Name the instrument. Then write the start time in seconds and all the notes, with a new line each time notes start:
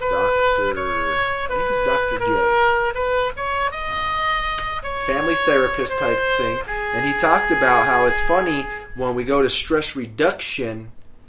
oboe
0.00 B4
0.75 C#5
1.49 B4
2.19 A#4
2.94 B4
3.36 C#5
3.71 D#5
4.82 C#5
5.89 C5
6.66 G#4